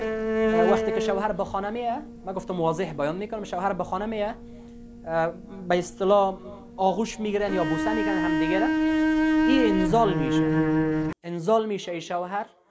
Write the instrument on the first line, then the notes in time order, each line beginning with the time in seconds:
cello
0.00 A3
1.19 A#3
7.49 D#4
9.89 D#3